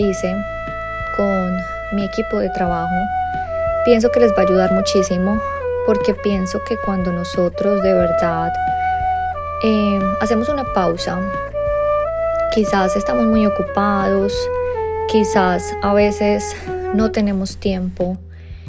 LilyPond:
\new Staff \with { instrumentName = "flute" } { \time 4/4 \tempo 4 = 112 e''1~ | e''8 fis''2 e''4 d''8~ | d''8 e''8 d''8 cis''4 b'4 cis''8~ | cis''2 d''8 e''4 fis''8~ |
fis''4. d''2~ d''8~ | d''8 cis''4 d''4 e''4 d''8~ | d''4. cis''4 b'4 a'8~ | a'4 gis'2 fis'4 | }